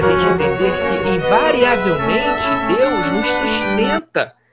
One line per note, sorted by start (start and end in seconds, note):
0.00 0.18 F#3
0.00 0.18 A#3
0.00 0.38 C#4
0.00 0.39 F#4
0.18 0.38 F3
0.18 0.36 G#3
0.36 0.58 F#3
0.36 0.56 A#3
0.36 1.58 F#4
0.36 1.18 C#5
0.58 0.78 G#3
0.58 0.80 B3
0.78 0.98 A#3
0.78 1.00 C#4
1.00 1.21 F#3
1.00 1.20 A#3
1.18 1.39 B3
1.18 1.98 B3
1.18 1.58 D#5
1.39 1.59 A#3
1.59 2.00 G#3
1.59 1.98 B4
1.59 2.79 E5
1.98 2.17 A3
1.98 2.18 C#4
1.98 3.18 A4
2.17 2.37 B3
2.17 2.41 D4
2.41 2.61 C#4
2.41 2.60 E4
2.60 2.81 A3
2.60 2.80 C#4
2.79 3.99 D4
2.79 3.00 D4
2.79 3.59 F#5
3.00 3.20 C#4
3.20 3.40 B3
3.20 3.81 B4
3.42 3.62 A3
3.59 3.99 G3
3.59 3.79 G5
3.81 3.99 A4
3.81 3.99 F#5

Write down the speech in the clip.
gente entender que, invariavelmente, Deus nos sustenta